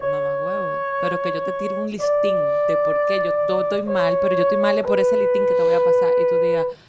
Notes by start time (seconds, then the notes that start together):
0.00 C#5
1.98 D5
3.87 C#5
4.84 B4